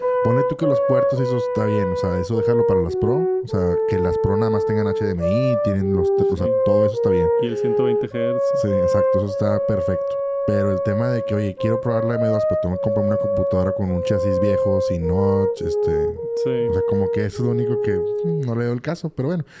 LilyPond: \new Staff \with { instrumentName = "horn" } { \time 4/4 \tempo 4 = 104 b'4 cis''4 b'2 | ais'4 fis'4 a'2~ | a'4 d''4 g'4 c''4 | ais'4 gis'4 cis''4 c''4 |
cis''1 | c''8 cis''8 dis''4 cis''2 | c''2 ais'4 gis'4 | ais'2 gis'2 | }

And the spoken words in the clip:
pone tú que los puertos eso está bien, o sea, eso déjalo para las Pro, o sea, que las Pro nada más tengan HDMI, tienen los, o sea, todo eso está bien. Y el 120 Hz. Sí, exacto, eso está perfecto. Pero el tema de que, oye, quiero probar la M2, pero tengo que comprar una computadora con un chasis viejo, sin notch, este... Sí. O sea, como que eso es lo único que no le doy el caso. Pero bueno,